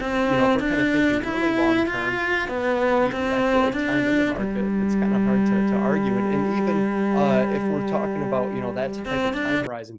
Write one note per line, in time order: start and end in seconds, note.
0.00 0.59 C4
0.59 1.22 D4
1.23 1.86 E4
1.86 2.48 F4
2.48 3.10 B3
3.12 3.72 C4
3.72 4.35 D4
4.37 9.05 G3
9.05 9.33 C4
9.33 9.64 D4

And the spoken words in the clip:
you know if we're kind of thinking really long term I feel like time in the market, it's kind of hard to, to argue. And, and even uh, if we're talking about, you know, that type of time horizon,